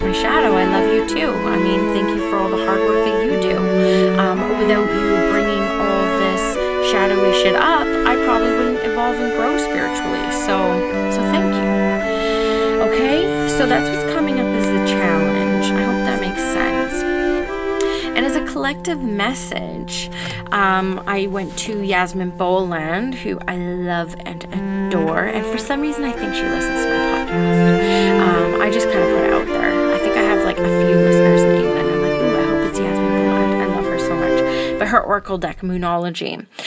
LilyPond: <<
  \new Staff \with { instrumentName = "violin" } { \time 4/4 \tempo 4 = 55 a'4 b'4 cis''4 d''4 | e''2 d''4 e''4 | fis''2 e''2 | fis''4 g''2.~ |
g''4 a''2.~ | a''1 | g''4 f''4 c''4 d''4 | c''4 d''4 b'4 c''4 | }
  \new Staff \with { instrumentName = "violin" } { \time 4/4 e'2 a'2 | gis'4 cis''4 b'4 a'4~ | a'4 b'2 a'4~ | a'4 b'2 c''4~ |
c''1~ | c''1~ | c''8 ais'8 a'4. g'8 f'8 g'8 | a'2 g'2 | }
  \new Staff \with { instrumentName = "viola" } { \time 4/4 cis'4 e'2 fis'4 | b8 e'8 cis'4 fis'4 e'4 | d'2. cis'4 | d'2. e'8 f'8 |
g'8 e'8 f'2.~ | f'1 | e'4 f'4. e'8 d'8 e'8 | f'4. e'8 d'4 e'4 | }
  \new Staff \with { instrumentName = "cello" } { \time 4/4 a4 gis4 a4 fis4 | gis8 cis'8 a4 b4 cis'4 | d'4 b4 g4 a4 | d4 g2 c'8 d'8 |
e'8 c'8 f2.~ | f2~ f8 g8 a8 ais8 | c'4 f8 g8 a4 ais4 | f4 d4 g4 c4 | }
>>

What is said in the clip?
my shadow. I love you too. I mean, thank you for all the hard work that you do. Um, without you bringing all this shadowy shit up, I probably wouldn't evolve and grow spiritually. So, so thank you. Okay, so that's what's coming up as the challenge. I hope that makes sense. And as a collective message, um, I went to Yasmin Boland, who I love and adore door. And for some reason, I think she listens to my podcast. Um, I just kind of put it out there. I think I have like a few listeners in England. I'm like, ooh, I hope it's Yasmin Boland. I love her so much. But her Oracle deck, Moonology.